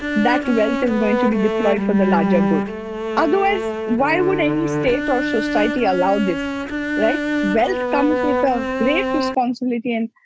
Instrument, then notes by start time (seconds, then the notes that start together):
cello
0.00 D4
0.42 C#4
0.87 B3
1.32 A3
1.77 G3
2.66 A3
3.99 D3
4.90 D4
5.78 C#4
6.69 D4
7.60 B3
8.47 C4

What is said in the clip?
that wealth is going to be deployed for the larger good. Otherwise, why would any state or society allow this? Right? Wealth comes with a great responsibility, and